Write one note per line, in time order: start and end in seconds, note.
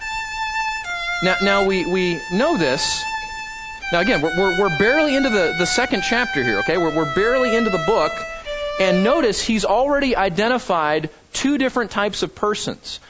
0.00 0.84 A5
0.84 1.68 F5
1.69 3.80 A5
3.81 4.23 G5
4.24 4.64 F#5
4.64 5.07 G5
5.07 5.91 F#5
5.92 6.73 G5
6.73 8.42 E5
8.45 9.29 D5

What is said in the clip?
Now, now we, we know this. Now again, we're, we're, we're barely into the, the second chapter here, okay? We're, we're barely into the book. And notice he's already identified two different types of persons.